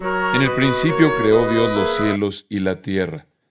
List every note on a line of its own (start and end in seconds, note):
0.00 0.42 F#3
0.00 1.71 F#4
0.00 0.43 A#4
0.00 0.44 C#5
0.42 0.86 B3
0.42 0.86 B4
0.42 0.87 D#5
0.86 1.29 A#3
0.86 1.30 C#5
0.86 1.31 C#5
1.29 1.73 B3
1.29 2.16 B4
1.29 1.74 D#5
1.73 1.95 A#3
1.73 2.16 G#4
1.73 2.16 E5
1.97 2.16 G#3